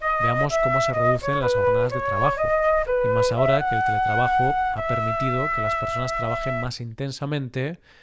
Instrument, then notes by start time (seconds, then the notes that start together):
flute
0.00 D#5
0.49 E5
0.93 D#5
1.21 C#5
1.41 B4
1.90 C#5
2.37 D#5
2.86 B4
3.35 E5
3.58 F#5
4.76 E5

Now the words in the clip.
veamos cómo se reducen las jornadas de trabajo, y más ahora que el teletrabajo ha permitido que las personas trabajen más intensamente